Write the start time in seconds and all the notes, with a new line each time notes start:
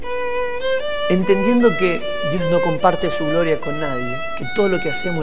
0.02 B4
0.60 C5
0.79 D5
1.22 B4
1.59 E5
2.00 D5
2.38 C5
2.79 D5
3.61 E5
4.41 F#5